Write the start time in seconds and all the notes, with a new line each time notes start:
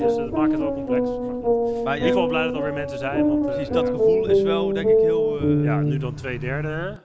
0.00 A#3
0.32 D#4
0.59 C#4
0.87 B3
1.43 A#3
2.00 B3
2.55 C#4
3.14 D4
3.40 C#4
3.70 B3
3.97 A3
4.27 G3
4.83 A3
5.40 D3